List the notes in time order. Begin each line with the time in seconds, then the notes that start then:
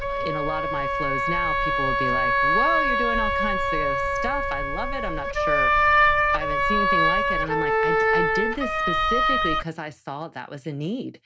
0.00 C#5
5.34 D5
6.39 C#5
7.48 A4
8.60 D#5